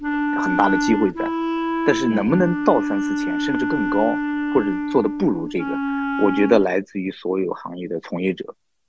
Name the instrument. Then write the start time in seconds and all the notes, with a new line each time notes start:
clarinet
0.00 D4
1.13 E4
2.25 D4
5.55 C#4